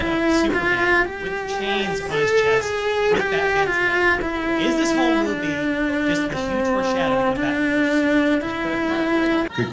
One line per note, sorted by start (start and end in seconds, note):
0.00 0.49 E4
0.53 1.05 F4
1.05 2.10 G4
2.11 2.61 A4
2.61 3.13 G#4
3.19 3.66 G4
3.66 4.19 F4
4.21 5.25 E4
5.25 6.30 D4
6.32 7.35 C4
7.35 8.41 D4
8.41 9.46 E4